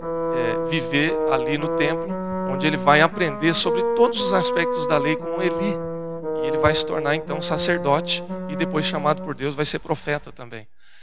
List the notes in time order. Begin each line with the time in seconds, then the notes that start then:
0.00 E3
1.04 D#3
1.57 E3
2.06 F#3
3.10 G#3
3.63 A#3
4.15 B3
5.18 E3
6.21 D#3
7.25 F3
8.27 F#3